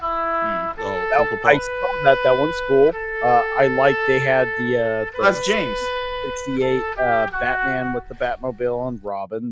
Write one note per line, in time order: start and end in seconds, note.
0.00 0.73 E4
0.76 1.47 A4
1.47 2.92 B4
2.92 5.12 A4
5.13 6.60 B4
6.60 6.96 A4
6.96 7.31 G4
7.31 8.04 F#4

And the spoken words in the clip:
Hmm. Oh, That- Funko I saw that. That one's cool. Uh, I like they had the uh the That's James. 68 uh Batman with the Batmobile and Robin.